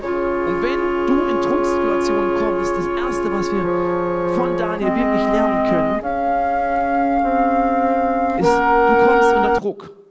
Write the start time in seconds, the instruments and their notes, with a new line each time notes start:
0.00 bassoon C#3, clarinet F4, oboe G#4, flute C#5
3.62 bassoon F3
4.79 bassoon G#3, clarinet C4, flute D#5
5.99 clarinet C#4, bassoon C#4, flute F5
7.23 bassoon C4
8.40 bassoon A#3, oboe A#4, flute F#5